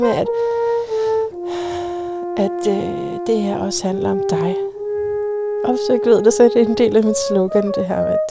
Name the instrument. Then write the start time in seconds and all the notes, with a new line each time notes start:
horn
0.01 C5
0.24 A#4
0.88 A4
1.31 F4
3.88 G4
4.73 G#4
7.02 C#5
7.48 D#5
7.67 C#5
7.89 D#5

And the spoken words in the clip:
med, at, at øh, det her også handler om dig. Og hvis du ikke ved det, så er det en del af mit slogan, det her med, at